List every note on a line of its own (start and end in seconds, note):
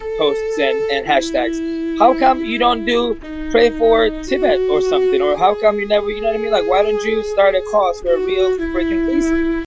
0.00 1.05 A4
1.05 3.19 E4
3.22 4.27 D#4
4.27 5.34 F#4
5.35 8.03 G#4
8.06 8.58 F#4
8.58 9.65 E4